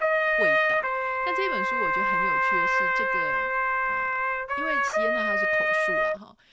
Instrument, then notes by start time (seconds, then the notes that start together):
trumpet
0.00 D#5
0.83 C5
4.48 C#5
4.92 D#5